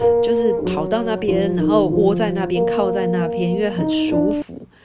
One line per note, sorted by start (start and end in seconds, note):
0.00 0.63 A#3
0.63 1.27 F#3
1.28 1.58 F3
1.58 1.89 D#3
1.91 2.54 F3
2.54 3.78 A#3
3.78 4.09 D#4
4.11 4.42 D4